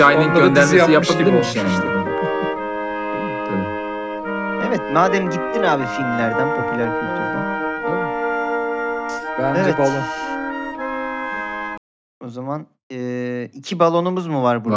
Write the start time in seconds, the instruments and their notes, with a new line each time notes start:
0.00 bassoon A#3, saxophone C#4, trumpet F4, clarinet A#4
0.24 bassoon G#3
0.51 bassoon F#3, trumpet F#4
0.76 saxophone D#4, clarinet C5
1.02 bassoon F3, saxophone F4, trumpet G#4, clarinet C#5
1.29 trumpet B4
1.54 bassoon G3, saxophone D#4, clarinet A#4, trumpet A#4
2.05 bassoon D#3, trumpet G4, clarinet C#5
2.55 bassoon G#3, trumpet G#4, clarinet C5
4.22 bassoon G3, clarinet A#4, trumpet A#4
4.72 bassoon G#3, trumpet G#4, clarinet C5
4.99 bassoon A#3, clarinet D5
5.22 bassoon C4, trumpet G4, clarinet D#5
5.51 bassoon A#3
5.77 bassoon G#3, trumpet C5, clarinet F5
6.26 saxophone D4, trumpet A#4
6.32 bassoon A#3
6.76 bassoon D#3, saxophone D#4, clarinet G5
7.04 bassoon F3
7.31 bassoon G3
7.57 bassoon D#3
7.79 bassoon A#3, saxophone D4, clarinet F5
9.21 bassoon D#4, saxophone D#4, clarinet G5
10.21 bassoon C#4
10.50 clarinet A#5
10.76 bassoon C4, trumpet C5, clarinet G#5
11.31 bassoon G#3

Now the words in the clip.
Bir Shining Onunla da dizi göndermesi yapmış gibi yapabilirmiş olmuş yani işte. orada. Değil mi? Tabii. Evet madem gittin abi filmlerden, popüler kültürden. Değil mi? Bence Evet. balon. O zaman e, iki balonumuz mu var burada?